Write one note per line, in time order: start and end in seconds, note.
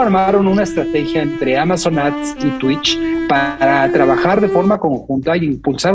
0.01 0.21 G4
0.21 0.45 F#4
0.48 1.90 E4
1.90 2.36 D4
2.36 2.60 C4
2.61 2.85 D4
2.85 3.33 E4
3.33 3.57 D4
3.58 3.81 E4
3.81 4.28 F4
4.29 4.76 G4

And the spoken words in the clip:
armaron una estrategia entre Amazon Ads y Twitch para trabajar de forma conjunta y impulsar